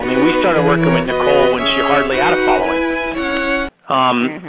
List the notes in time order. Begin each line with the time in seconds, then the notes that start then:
0.00 B3 D#4 F#4 B4
0.51 E3 E4 G#4
0.79 A#4 C#5
1.05 B3 F#4 B4 D#5
1.56 C#4 G#4 C#5 E5
2.10 D#4 F#4 B4 F#5
2.62 E4 G#5
3.13 C#4 C#5 F#5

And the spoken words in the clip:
I mean, we started working with Nicole when she hardly had a following. Um, mm-hmm.